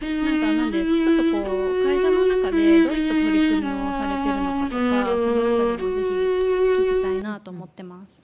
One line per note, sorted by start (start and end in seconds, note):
0.01 0.71 D#4
0.71 1.44 E4
1.46 2.52 F#4
2.52 2.88 E4
2.90 3.61 D#4
3.61 4.70 C#4
4.71 5.05 B3
5.05 5.78 A#3
5.78 7.22 F#4